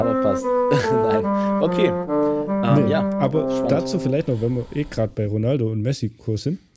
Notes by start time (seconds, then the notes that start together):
0.00 C4
0.41 B3
0.81 A3
1.22 G3
1.64 F3
2.06 D3
2.45 G3
3.31 C3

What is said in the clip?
Aber passt. Nein. Okay. Ähm, Nee, Ja. Aber spannend. dazu vielleicht noch, wenn wir eh gerade bei Ronaldo und Messi Kurs sind.